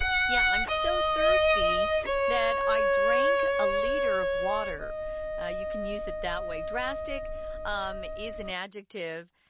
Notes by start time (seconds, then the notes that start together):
0.00 F#5
0.68 D#5
2.05 C#5
4.78 D#5